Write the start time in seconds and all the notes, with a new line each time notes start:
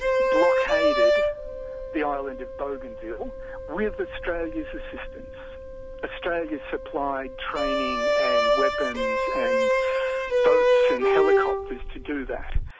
0.00 C5
0.67 D5
1.36 C5
7.55 D5
8.95 C5
10.30 B4
10.99 G4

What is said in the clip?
blockaded the island of Bougainville with Australia's assistance. Australia supplied training and weapons and boats and helicopters to do that.